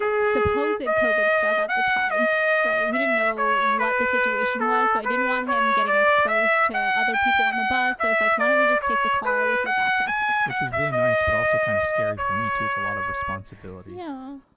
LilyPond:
\new Staff \with { instrumentName = "trumpet" } { \time 4/4 \tempo 4 = 143 gis'2 dis''2 | fis''4 dis''2 e''4 | cis''4 b'2 a'4 | b'4 cis''4 d''4 e''4 |
fis''4 g''4 fis''4 e''4 | d''4 cis''4 b'4 fis''4 | gis''4 fis''8 e''8 dis''2~ | dis''4 cis''2. | }